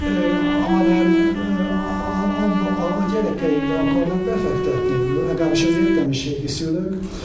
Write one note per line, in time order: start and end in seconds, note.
0.00 0.67 D4
0.67 1.34 E4
1.34 3.36 D4
3.37 4.05 C#4
4.06 5.38 F#4
5.38 6.06 E4